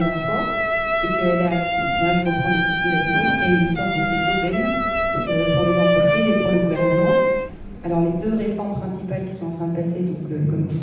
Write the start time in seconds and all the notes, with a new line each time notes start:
0.00 E5
1.51 F5
2.25 G5
3.75 F5
4.52 E5
5.26 D5
6.75 C5